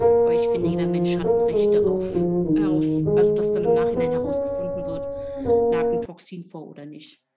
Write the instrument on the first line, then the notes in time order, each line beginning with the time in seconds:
tuba
0.00 A#3
0.62 F3
1.24 A#3
1.52 G#3
1.82 F#3
2.14 F3
2.44 D#3
3.05 G#3
3.64 A#3
3.95 B3
4.23 C#4
5.45 A#3